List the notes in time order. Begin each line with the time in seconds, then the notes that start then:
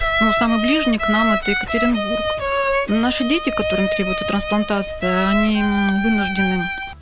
0.00 E5
0.47 D#5
0.99 E5
1.42 F#5
1.68 E5
1.94 D#5
2.39 C#5
2.88 D#5
5.01 E5
5.54 G5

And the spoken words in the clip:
Но самый ближний к нам это Екатеринбург. Наши дети, которым требуется трансплантация, они вынуждены